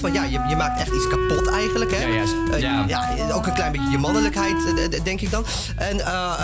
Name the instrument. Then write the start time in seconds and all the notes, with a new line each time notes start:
clarinet
0.00 C#4
0.30 B3
0.87 F#4
2.01 E4
2.59 C#4
2.88 B3
3.17 A3
3.44 B3
3.73 C#4
4.03 D4
4.33 E4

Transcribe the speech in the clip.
Want ja, je, je maakt echt iets kapot eigenlijk, hè? Ja, juist. Ja. ja, ook een klein beetje je mannelijkheid, denk ik dan. En,